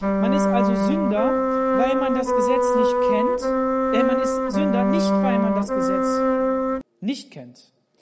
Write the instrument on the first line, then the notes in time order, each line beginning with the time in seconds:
bassoon
0.01 G3
1.15 C4
2.24 B3
3.40 C4
4.52 G3
5.67 C4